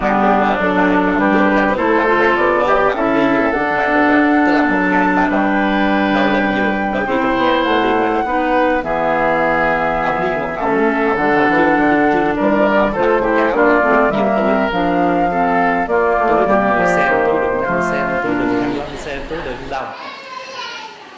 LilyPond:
<<
  \new Staff \with { instrumentName = "flute" } { \time 4/4 \tempo 4 = 102 g'4 a'4 b'4 c''4 | d''4 e''4 fis''2 | a''4 g''2.~ | g''4 fis''2 e''4~ |
e''2. fis''4~ | fis''4 d''4 c''4 d''4 | e''4 f''2 d''4~ | d''4 c''2 ais'4 | }
  \new Staff \with { instrumentName = "oboe" } { \time 4/4 d'2 g'4 a'4~ | a'8 g'8 a'2.~ | a'4 b'2. | c''2 b'4 gis'4~ |
gis'2 a'2~ | a'4 ais'4 a'8 g'8 f'4 | ais'2 a'4 f'4 | g'2 f'2 | }
  \new Staff \with { instrumentName = "clarinet" } { \time 4/4 b4 d'2 e'8 f'8~ | f'8 g'8 e'4 d'2~ | d'1 | e'2 dis'4 b4~ |
b2 cis'4 d'4~ | d'2 f'8 e'8 d'8 c'8 | ais8 c'8 d'4 c'4 ais4~ | ais2 a4 d'4 | }
  \new Staff \with { instrumentName = "bassoon" } { \time 4/4 g4 fis4 g4 a4 | b4 cis'4 d'2 | fis4 g2. | c'8 b8 a4 b4 e4~ |
e2 a4 d8 e8 | d4 g4 a4 ais8 a8 | g4 f2 ais8 a8 | g8 f8 dis4 f4 ais,4 | }
>>